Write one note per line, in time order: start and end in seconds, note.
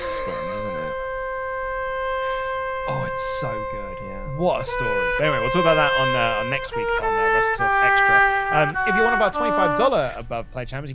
0.00 4.66 C5
4.67 5.22 B4
5.22 6.67 C5
6.71 7.00 A#4
7.01 7.58 A4
7.58 8.73 G4
8.73 9.31 F#4
9.33 9.91 D4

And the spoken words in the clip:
Sponge, isn't it? Oh, it's so good. Yeah. What a story. But anyway, we'll talk about that on, uh, on next week on uh, WrestleTalk Extra. Um, if you're one of our $25 above pledge members, you